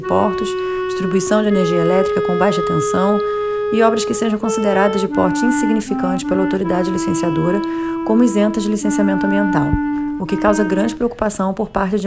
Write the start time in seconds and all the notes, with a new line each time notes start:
0.00 F#4
1.46 G#4
4.40 A4
5.08 D4
5.85 C4
6.20 D4
6.61 E4
8.79 D4
10.23 D#4